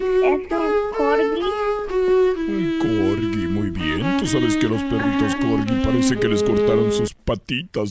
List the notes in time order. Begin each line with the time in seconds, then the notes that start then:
0.00 F#4
0.50 G#4
0.93 A4
1.40 G#4
1.89 F#4
2.35 E4
3.79 D#4
4.00 C#4
4.24 D#4
4.72 C#4
5.66 C4
6.14 G#3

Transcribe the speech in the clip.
es un corgi. Un corgi, muy bien. Tú sabes que los perritos Ajá. corgi parece que les cortaron sus patitas.